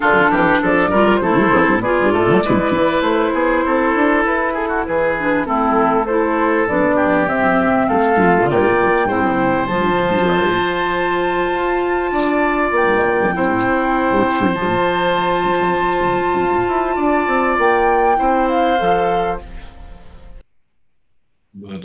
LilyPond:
<<
  \new Staff \with { instrumentName = "flute" } { \time 4/4 \tempo 4 = 99 a'4 d''4 c''4 d''4~ | d''4 c''2 b'8 a'8 | b'4 a'4 c''4 d''4 | e''4 f''4 g''2 |
a''1~ | a''4 g''2. | a''1~ | a''4 g''4. f''4. | }
  \new Staff \with { instrumentName = "oboe" } { \time 4/4 f'8 g'8 a'8 ais'8 a'4 gis'8 a'8 | b'4. gis'8 a'4. gis'16 fis'16 | gis'4 e'4 a'4. g'8~ | g'4 a'4 d''4 c''4~ |
c''1 | d''2 c''2~ | c''1 | d''2 c''2 | }
  \new Staff \with { instrumentName = "clarinet" } { \time 4/4 d'4. f'8 e'4 f'4 | e'1~ | e'8 d'8 c'4 e'4 d'4 | c'4. f'4. e'4 |
f'1~ | f'2 e'2 | f'1~ | f'2 e'4 a'4 | }
  \new Staff \with { instrumentName = "bassoon" } { \time 4/4 d8 e8 f8 g8 a8 c'8 b8 a8 | gis8 e8 a8 b8 c'8 d'8 e'4 | e4 a2 b4 | c'4 a4 ais4 c'4 |
f2. f'4 | d'4 ais4 c'2 | f2. f'8 e'8 | d'8 c'8 ais4 c'4 f4 | }
>>